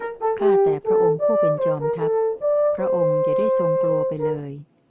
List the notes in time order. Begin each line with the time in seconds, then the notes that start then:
0.00 A#4
0.21 A4
0.39 G4
0.84 A4
1.19 D5
1.58 C5
1.80 A#4
1.98 A4
2.41 D5
2.78 C5
4.18 A#4